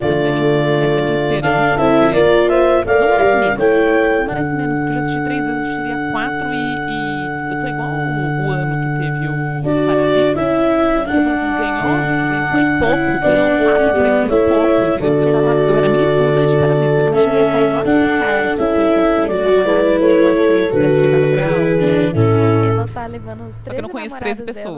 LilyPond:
<<
  \new Staff \with { instrumentName = "clarinet" } { \time 4/4 \tempo 4 = 84 d''2 f''8 e''8 d''8 e''8 | f''4 g''4 fis''2~ | fis''1~ | fis''4. d''4 e''4 fis''8~ |
fis''1 | e''4 d''2. | e''4 fis''4 e''4 d''4 | cis''4 b'2 a'4 | }
  \new Staff \with { instrumentName = "horn" } { \time 4/4 f'2 a'4 ais'8 c''8 | d''4 cis''4 a'2~ | a'1~ | a'1~ |
a'2~ a'8 d''4. | cis''4 a'2.~ | a'2.~ a'8 b'8~ | b'8 a'4. gis'4 e'4 | }
  \new Staff \with { instrumentName = "viola" } { \time 4/4 a2 d'8 e'8 f'4 | ais'4 e'4 d'2~ | d'1~ | d'4. fis'4 e'4 d'8~ |
d'2 e'8 d'8. cis'16 b8 | e'4 fis'2. | cis'4 d'4 e'4 fis'8 e'8~ | e'4 fis'4 e'8 d'8 cis'4 | }
  \new Staff \with { instrumentName = "tuba" } { \time 4/4 d2 d'8 c'8 ais4 | a8 g8 a4 d2~ | d1~ | d4. d'4 cis'4 d'8~ |
d'8 d4 d'8 cis'8 b8 a8 g8 | a4 d2. | a4 d'4 cis'4 fis8 gis8 | a4 d4 e4 a,4 | }
>>